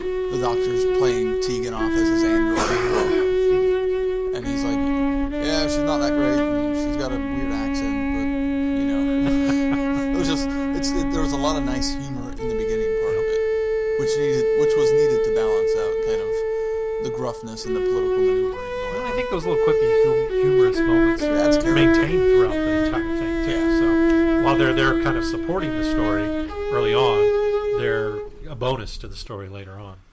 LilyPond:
\new Staff \with { instrumentName = "viola" } { \time 4/4 \tempo 4 = 68 fis'2 e'4 fis'4~ | fis'4 cis'4 d'2 | cis'1~ | cis'2 a'2~ |
a'1 | fis'4 b'4 a'4 fis'8 e'8 | d'8 e'8 fis'8 dis'8 e'2~ | e'4 dis'4 gis'2 | }